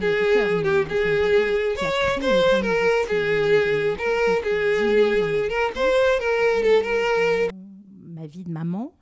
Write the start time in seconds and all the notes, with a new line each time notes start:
0.01 G#4
0.63 G4
0.89 G#4
1.75 C#5
2.21 C5
2.62 A#4
3.08 G#4
3.98 A#4
4.43 G#4
5.49 A#4
5.75 C5
6.19 A#4
6.62 A4
6.83 A#4